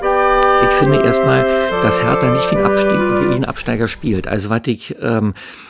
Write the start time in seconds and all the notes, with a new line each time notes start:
0.00 B3 G4 D5 G5
0.84 C4 C5 E5
1.68 F3 A4 D5
2.54 G3 G4 B4
2.96 F4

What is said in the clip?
ich finde erstmal, dass Hertha nicht wie ein, Abstieg, wie ein Absteiger spielt. Also was ich, ähm,